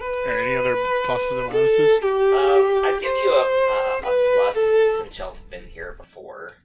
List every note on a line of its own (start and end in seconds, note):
0.00 1.50 B4
1.53 2.02 A4
2.02 3.02 G4
3.02 4.02 C5
4.04 4.54 B4
4.54 5.04 A4